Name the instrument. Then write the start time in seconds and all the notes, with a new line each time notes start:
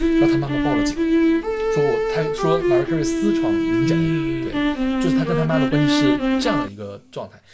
viola
0.00 E4
0.48 D4
0.96 E4
1.42 A4
2.38 G4
2.61 F4
2.86 E4
4.52 D4
4.75 C4
5.25 A#3
5.50 C4
5.71 D4
6.18 C4
6.43 D4